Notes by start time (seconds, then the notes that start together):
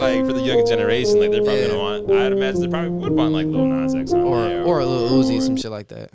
0.00 C4
0.51 A#3
1.02 G#3
2.06 G3
2.53 F3
3.06 D#3
3.54 C4
4.10 F4
5.08 C4